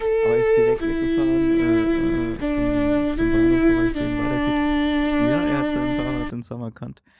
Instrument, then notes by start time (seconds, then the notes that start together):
viola
0.00 A4
0.80 E4
2.40 D4
3.17 E4
3.94 D4